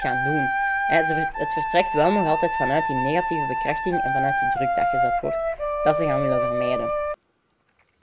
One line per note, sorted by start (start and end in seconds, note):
0.00 1.30 G5
1.33 3.91 A5
3.91 4.55 G5
4.55 5.20 F5
5.22 5.55 E5
5.58 7.14 D5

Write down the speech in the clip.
gaan doen. Het vertrekt wel nog altijd vanuit die negatieve bekrachtiging en vanuit die druk dat gezet wordt, dat ze gaan willen vermijden.